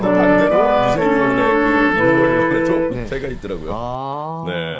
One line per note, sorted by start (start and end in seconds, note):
0.00 0.47 F#3
0.00 0.49 D4
0.00 0.50 A4
0.00 0.96 D5
0.47 0.95 G#3
0.47 0.97 B3
0.47 0.98 B4
0.95 1.92 A3
0.95 1.48 C#4
0.95 2.92 A4
0.95 1.92 C#5
1.48 1.95 D4
1.92 2.89 E3
1.92 2.92 E4
1.98 2.95 B4